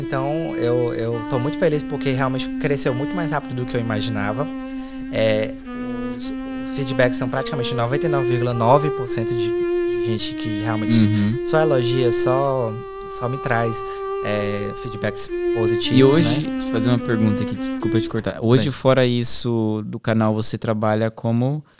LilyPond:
\new Staff \with { instrumentName = "viola" } { \time 4/4 \tempo 4 = 106 e'2 d'4 c'4~ | c'4 d'4 c'2~ | c'2 b4 c'4~ | c'4 ais4 f'4 g'4 |
f'2 dis'2 | f'2 g'2~ | g'2. f'4 | d'4 c'4 b4 c'8 e'8 | }